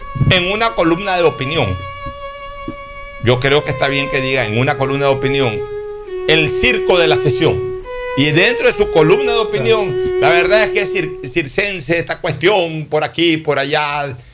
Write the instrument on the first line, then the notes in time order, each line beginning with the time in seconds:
viola
0.00 C#5
3.48 C5
4.36 G#4
6.07 F#4
7.84 B4
8.24 A#4
8.70 G#4
9.56 F#4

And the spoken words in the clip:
en una columna de opinión, yo creo que está bien que diga en una columna de opinión, el circo de la sesión. Y dentro de su columna de opinión, la verdad es que es cir- circense esta cuestión, por aquí, por allá,